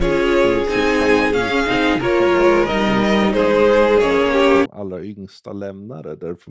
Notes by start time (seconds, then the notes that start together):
0.00 C#4 F4 G#4 C#5
0.68 C4 D#4 G#5
1.32 C#4 F5
1.66 C4 D#4
1.99 A#3 F4 A#4 C#5
2.36 G#3
2.66 G3 D#4 D#5
3.32 G#3 G#4 C5
3.99 A#3 C#4 C#5
4.32 G4